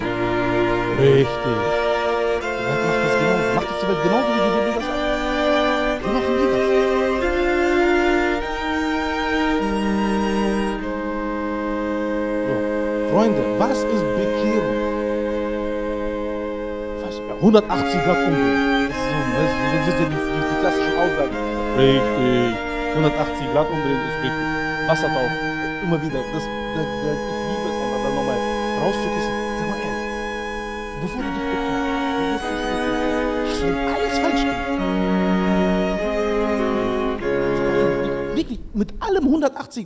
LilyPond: <<
  \new Staff \with { instrumentName = "violin" } { \time 4/4 \tempo 4 = 50 ais'4 d''4 f''4 d''4 | g''4 dis''4 f''4 g''4 | ais''4 gis''2.~ | gis''2~ gis''8. f''8 g''8 gis''16~ |
gis''8. g''4 f''2 g''16~ | g''4.~ g''16 gis''2~ gis''16~ | gis''2 fis''2 | f''4 dis''2 cis''4 | }
  \new Staff \with { instrumentName = "violin" } { \time 4/4 f'4 ais'4 c''4 ais'4 | d''4 c''4. ais'4.~ | ais'4 c''2.~ | c''2~ c''8. gis'4 c''16~ |
c''8. g'4 c''4 ais'4~ ais'16~ | ais'4.~ ais'16 b'2~ b'16~ | b'2 ais'4 gis'4~ | gis'4 ais'4 gis'8 fis'8 f'4 | }
  \new Staff \with { instrumentName = "viola" } { \time 4/4 d'4 f'2. | d'4 g'4 f'4 dis'4~ | dis'1~ | dis'2~ dis'8. cis'4 dis'16~ |
dis'2~ dis'8. d'4 dis'16~ | dis'1~ | dis'2 cis'4 dis'4 | cis'2 c'4 gis4 | }
  \new Staff \with { instrumentName = "cello" } { \time 4/4 ais,4 ais4 a4 ais4 | b4 c'4 d'4 dis'4 | g4 gis2.~ | gis2~ gis8. cis'4 c'16~ |
c'8. ais4 gis4 ais4 dis16~ | dis4.~ dis16 gis2~ gis16~ | gis2 ais4 b4 | cis'4 fis4 gis4 cis4 | }
>>